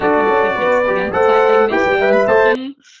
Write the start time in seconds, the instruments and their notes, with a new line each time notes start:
0.00 tuba D4, trombone F#4, horn A4, trumpet D5
0.28 tuba C#4
0.54 tuba B3, horn B4
0.87 trombone G4
1.12 tuba A3, trombone A4, horn C5, trumpet F#5
1.69 tuba E4, trombone G4, horn B4, trumpet G5
1.85 tuba G3
1.98 trombone B4, horn E5
2.11 trumpet B5
2.27 tuba A3, trombone C5, trumpet A5